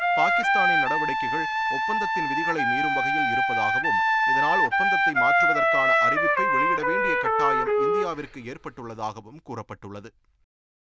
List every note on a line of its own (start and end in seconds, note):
0.00 0.43 F5
0.43 0.85 G5
0.85 2.55 A5
2.56 3.83 G5
3.83 4.68 A5
4.70 5.13 G5
5.14 5.54 F5
5.54 6.15 E5
6.15 6.36 D5
6.36 6.78 C5
6.82 7.24 B4
7.24 7.66 A4
7.66 8.09 G#4